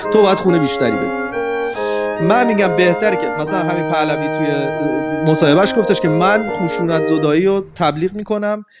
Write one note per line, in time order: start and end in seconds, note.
0.00 0.44 G#3
0.00 0.43 D#4
0.00 1.31 G#4
0.00 0.46 C5
0.44 0.87 C#4
0.44 1.73 C#4
0.44 1.32 F5
0.89 1.31 C4
1.32 1.74 A#3
1.32 1.74 A#4
1.32 1.75 G5
1.74 2.17 G#3
1.74 3.02 D#4
1.74 2.17 C5
1.74 2.17 G#5
2.17 2.60 G3
2.17 2.40 C#5
2.17 2.60 A#5
2.40 2.58 D#5
2.58 3.02 G#3
2.58 3.01 C5
2.58 3.46 F5
3.01 3.44 A#3
3.01 3.46 D4
3.01 5.58 A#4
3.44 4.72 D#3
3.44 6.47 D#4
3.44 6.03 G5
4.75 5.36 D#4
5.36 5.58 D4
5.59 5.81 C4
5.59 6.45 C5
5.81 6.03 A#3
6.03 6.46 G#3
6.03 6.87 F5
6.46 6.89 A#3
6.46 6.88 D4
6.46 6.67 A#4
6.67 6.86 G#4
6.86 7.32 D#3
6.86 7.31 A#3
6.86 7.29 G4
6.86 7.29 D#5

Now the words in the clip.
تو باید خون بیشتری بدی. من میگم بهتره که مثلا همین پهلوی توی مصاحبهش گفتش که من خشونت زدایی رو تبلیغ می‌کنم.